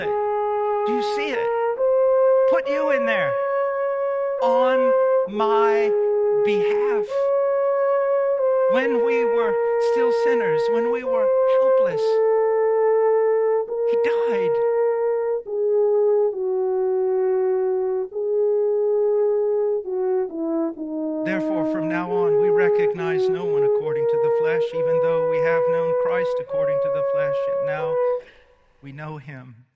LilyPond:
\new Staff \with { instrumentName = "horn" } { \time 4/4 \tempo 4 = 68 gis'4. ais'8 c''4 cis''4~ | cis''4 c''4 gis'2 | cis''4. c''8 ais'2~ | ais'8 c''4 a'2 ais'8~ |
ais'4. gis'4 fis'4.~ | fis'8 gis'2 fis'8 e'8 dis'8~ | dis'4 gis'4 fis'8 gis'8 ais'4 | b'2 cis''4. b'8 | }